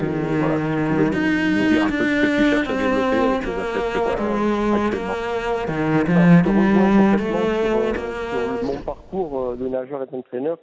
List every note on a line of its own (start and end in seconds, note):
0.00 1.13 D#3
1.13 1.88 D#4
1.89 2.65 D4
2.65 3.41 C4
3.44 4.17 A#3
4.17 4.92 G#3
4.92 5.68 A#3
5.68 6.06 D#3
6.07 6.44 F3
6.44 7.18 G3
7.18 7.94 A3
7.95 8.71 A#3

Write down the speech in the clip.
Et voilà, si tu pouvais nous, nous mmh. dire un peu ce que tu cherches à développer avec les athlètes que tu as ouais. actuellement. Alors, je te rejoins complètement sur, euh, sur le, mon parcours de nageur et d'entraîneur